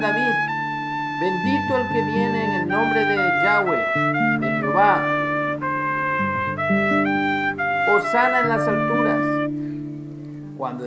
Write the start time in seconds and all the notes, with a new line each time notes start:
0.00 G#5
0.47 A5
2.68 G5
3.16 F5
3.65 E5
4.13 F5
4.41 E5
4.62 D5
5.61 C5
6.57 E5
7.05 G5
7.58 F5
8.02 E5
8.55 D5